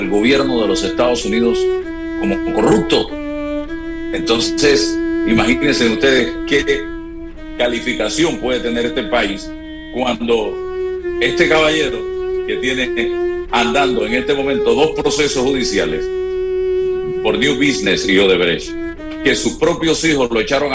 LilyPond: \new Staff \with { instrumentName = "viola" } { \time 4/4 \tempo 4 = 98 e'2 fis'4 e'4~ | e'4 d'4 e'2~ | e'1 | dis'1~ |
dis'4 fis'4 f'4 fis'4~ | fis'4 f'4 fis'4 gis'4~ | gis'4 fis'2.~ | fis'2~ fis'8 e'8 dis'4 | }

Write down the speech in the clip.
el gobierno de los Estados Unidos como corrupto. Entonces, imagínense ustedes qué calificación puede tener este país cuando este caballero que tiene andando en este momento dos procesos judiciales por New Business y Odebrecht, que sus propios hijos lo echaron